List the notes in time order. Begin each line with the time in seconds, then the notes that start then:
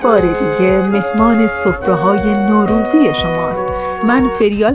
0.00 G#3 G#4 C5 F#5
0.90 C#4 C#5 F5
1.81 A#3 F#4 F#5
2.64 B3 D#5
3.10 B4
3.55 F#3 C#5
3.98 A#4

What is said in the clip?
بار دیگه مهمان سفره های نوروزی شماست. من فریال